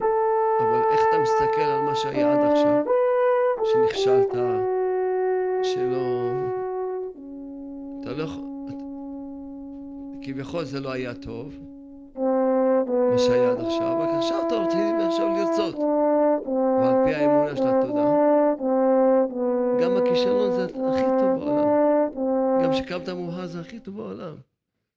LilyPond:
\new Staff \with { instrumentName = "horn" } { \time 4/4 \tempo 4 = 84 a'2. d'4 | b'4 a'8 g'8 fis'2~ | fis'2 cis'2~ | cis'1~ |
cis'4 c'4 b4 e'4~ | e'2 d'4 c'4 | d'8 c'8 d'4 c'4 b4~ | b4 c'4 d'4 c'4 | }